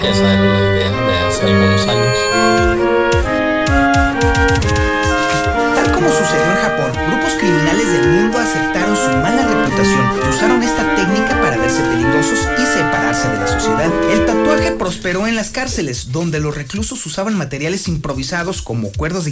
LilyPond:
<<
  \new Staff \with { instrumentName = "clarinet" } { \time 4/4 \tempo 4 = 130 d''2 dis''2~ | dis''4 f''4 cis''4 dis''4 | f''4 g''4 gis''4 f''4~ | f''4 dis''2 g''4 |
ais''4 gis''4 g''4 f''4~ | f''4 ais''4 a''4 g''4~ | g''2 a''4 f''4~ | f''2 d''4 c''4 | }
  \new Staff \with { instrumentName = "oboe" } { \time 4/4 b'2 c''4 cis''4 | c''2 ais'4 gis'4~ | gis'4 ais'4 c''2 | ais'8 gis'8 g'2 ais'4~ |
ais'2. c''4 | ais'8 c''8 d''4 dis''8 f''8 ais'4 | c''8 d''8 c''8 ais'8 a'2~ | a'4 gis'8 a'8 b'4 a'4 | }
  \new Staff \with { instrumentName = "viola" } { \time 4/4 g'2~ g'8 gis'8 ais'4 | gis'4 f'2 dis'4 | cis'2 dis'2 | d'4 ais2 dis'4 |
f'8 dis'8 f'4 dis'4. c'8 | d'4 g'4. f'8 dis'4 | c'8 d'8 e'2 d'4~ | d'2 e'2 | }
  \new Staff \with { instrumentName = "double bass" } { \time 4/4 g2 c'4 g4 | gis4 a4 ais4 c'4 | cis'4 ais4 gis2 | ais4 dis2 dis'4 |
d'2 dis'4 gis4 | ais8 a8 g4 c'8 d'8 dis'8 d'8 | a8 ais8 c'4 cis'4 d'4~ | d'8 c'8 b8 a8 gis4 a4 | }
>>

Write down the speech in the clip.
Esa era la idea de hace algunos años. Tal como sucedió en Japón, grupos criminales del mundo aceptaron su mala reputación y usaron esta técnica para verse peligrosos y separarse de la sociedad. El tatuaje prosperó en las cárceles, donde los reclusos usaban materiales improvisados como cuerdas de